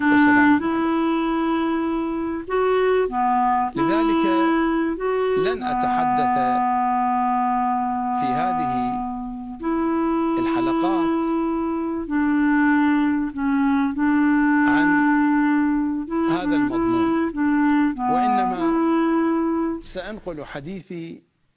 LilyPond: \new Staff \with { instrumentName = "clarinet" } { \time 4/4 \tempo 4 = 97 d'4 e'2. | fis'4 b4 e'2 | fis'4 b2.~ | b2.~ b8 e'8~ |
e'2.~ e'8 d'8~ | d'4. cis'4 d'4.~ | d'2 e'8 d'8 e'4 | d'4 b4 e'2 | }